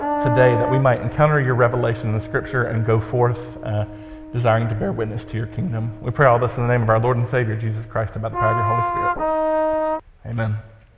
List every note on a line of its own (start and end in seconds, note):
0.00 0.83 D4
0.83 8.33 D#4
8.33 9.16 F4
9.18 10.00 D#4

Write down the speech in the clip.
today that we might encounter your revelation in the scripture and go forth uh, desiring to bear witness to your kingdom? We pray all this in the name of our Lord and Savior, Jesus Christ, and by the power of your Holy Spirit. Amen.